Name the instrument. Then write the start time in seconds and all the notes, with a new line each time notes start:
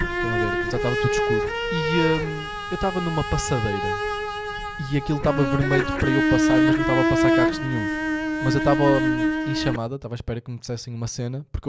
cello
0.00 F4
0.73 G#4
1.48 A#4
2.23 G#4
5.27 C#4
5.61 F#4
5.81 C#4
6.00 D#4
6.76 E4
7.49 D#4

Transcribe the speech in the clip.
Estão a ver? Aquilo já estava tudo escuro. E hum, eu estava numa passadeira e aquilo estava vermelho para eu passar, mas não estava a passar carros nenhuns. Mas eu estava hum, em chamada, estava à espera que me dissessem uma cena, porque